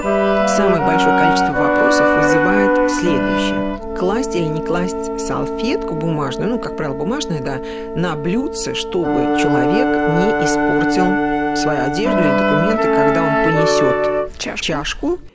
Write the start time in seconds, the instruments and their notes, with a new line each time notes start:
0.00 bassoon G3, clarinet G4, oboe B4, flute E5
0.39 clarinet A#3
0.58 clarinet G4
0.77 bassoon F#3, clarinet C#4, oboe A#4, flute F#5
1.51 bassoon B3, clarinet D4, oboe F#4, flute D5
2.28 flute B4
3.02 bassoon G3, oboe B4, flute E5
3.76 bassoon A3, clarinet C#4, oboe A4
9.01 bassoon D3, clarinet D4, flute F#5
12.03 bassoon G3, oboe B4, flute E5
12.76 bassoon A3, clarinet C#4, oboe A4
13.49 bassoon D3, clarinet F#4, flute D5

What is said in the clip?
Самое большое количество вопросов вызывает следующее класть или не класть салфетку бумажную, ну, как правило, бумажную, да, на блюдце, чтобы человек не испортил свою одежду или документы, когда он понесет чашку, чашку